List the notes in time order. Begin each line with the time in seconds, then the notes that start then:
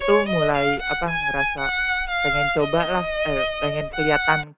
0.00 C#5
0.26 D#5
0.54 F5
0.79 F#5
1.07 G#5
1.57 F#5
2.07 F5
2.60 D#5
3.92 F#5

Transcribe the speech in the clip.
tuh mulai apa ngerasa pengen coba lah, eh, pengen kelihatan